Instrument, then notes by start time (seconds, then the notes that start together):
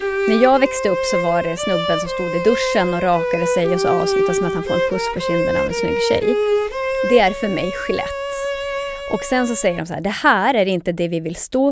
violin
0.00 G4
0.54 C5
1.57 D5
2.05 C5
3.12 B4
3.62 G4
4.66 C5
4.89 A#4
5.18 C5
5.69 A#4
6.20 G#4
6.71 C5
7.23 C#5